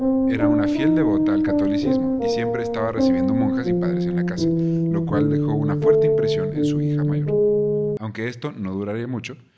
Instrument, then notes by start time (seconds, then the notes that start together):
tuba
0.00 C4
0.38 D4
0.74 D#4
1.47 D4
1.85 C4
2.19 A#3
2.96 C4
3.64 F3
4.37 E3
5.09 D3
5.81 A3
6.53 D3
7.26 G#3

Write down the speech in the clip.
era una fiel devota al catolicismo y siempre estaba recibiendo monjas y padres en la casa, lo cual dejó una fuerte impresión en su hija mayor. Aunque esto no duraría mucho,